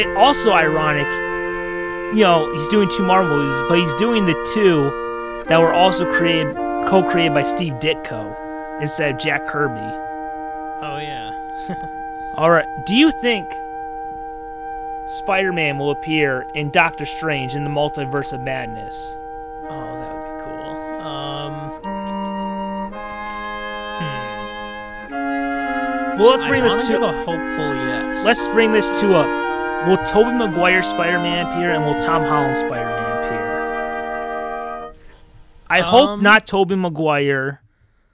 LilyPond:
<<
  \new Staff \with { instrumentName = "flute" } { \time 4/4 \tempo 4 = 55 c''2 d''2~ | d''4 c''4 f''4 g''4~ | g''1~ | g''1~ |
g''1 | ais''4 gis''2 f''4 | g''4 gis''2 g''4 | f''2 dis''2 | }
  \new Staff \with { instrumentName = "oboe" } { \time 4/4 a'2 ais'2~ | ais'4 g'8 a'8 ais'2~ | ais'1~ | ais'1~ |
ais'1~ | ais'4 c''2 gis'4 | ais'4 gis'4 ais'2 | c''4 ais'8 gis'8 g'2 | }
  \new Staff \with { instrumentName = "clarinet" } { \time 4/4 f'1~ | f'4 dis'4 f'4 dis'4~ | dis'1~ | dis'1~ |
dis'1~ | dis'2. cis'4~ | cis'4 dis'4 f'4. dis'8~ | dis'8 d'16 c'16 d'4 ais2 | }
  \new Staff \with { instrumentName = "bassoon" } { \time 4/4 f2 ais2~ | ais4 c'4 d'4 dis'4~ | dis'2 dis2~ | dis1~ |
dis2 dis'2 | g4 gis2 cis'8 c'8 | ais4 c'4 d'4 dis'4 | gis4 ais4 dis2 | }
>>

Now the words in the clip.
it also ironic, you know, he's doing two Marvel movies, but he's doing the two that were also created co-created by Steve Ditko instead of Jack Kirby. Oh yeah. All right, do you think Spider-Man will appear in Doctor Strange in the Multiverse of Madness? Oh, that would be cool. Um. Hmm. Well, let's bring this to a hopeful yes. let's bring this two up. Will Tobey Maguire Spider-Man appear, and will Tom Holland Spider-Man appear? I hope Um, not Tobey Maguire,